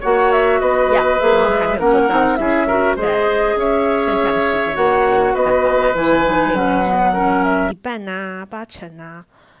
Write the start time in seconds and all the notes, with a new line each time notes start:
0.00 A#3 F#4 C#5 F#5
0.31 E5
0.60 B3 B4 D#5
1.18 A#3 G#4 E5
1.48 G#3
1.78 A#3 C#4 A#4 F#5
2.08 C4 D#4
2.35 C#4 E4 G#4 E5
2.67 F#4 A#4
2.95 G#3 G#4 C5 D#5
3.55 C#4 C#5 E5
4.73 A#3 F#4 F#5
5.34 B3 B4 D#5
5.94 E3 E4 G#5
6.24 D#4
6.53 F#3 C#4 F#5
6.85 B3
7.13 C#4 A#4
7.44 E5